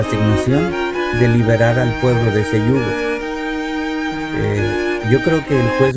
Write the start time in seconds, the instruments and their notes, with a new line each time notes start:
0.00 cello C4, violin D#4 D#5, viola G#4
0.24 viola F#4
0.46 cello C#4, viola F4, violin G#4 F5
0.70 violin A#4 G5
0.92 cello D4, violin B4 G#5
1.15 violin A#4
1.37 cello D#4, viola D#4, violin G5
1.82 cello D#3
2.29 cello D#4
2.74 viola A#3, cello D4, violin G#5
3.20 cello D#4, viola D#4, violin G5
4.11 cello D#3
4.56 cello D4, viola F4, violin G#5
4.99 viola D#4, cello D#4, violin G5
5.45 cello C4, violin C5 G#5